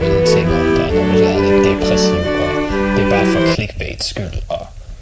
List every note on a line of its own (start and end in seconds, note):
0.00 0.89 E3
0.00 0.23 G3
0.00 0.44 B3
0.00 0.22 E4
0.23 0.44 A3
0.23 0.46 F#4
0.44 0.88 B3
0.44 0.89 E4
0.44 0.90 G4
0.88 1.32 F#3
0.88 1.32 A3
0.88 2.23 D4
0.88 1.34 A4
1.32 1.77 G3
1.32 1.79 B4
1.77 2.23 F#3
1.77 2.22 A3
1.77 2.69 D5
2.23 2.69 D3
2.23 3.14 D4
2.23 2.68 F#4
2.69 3.14 G3
2.69 3.55 G4
2.69 3.34 B4
3.14 3.36 F#3
3.14 3.55 E4
3.34 3.55 E3
3.34 3.55 C5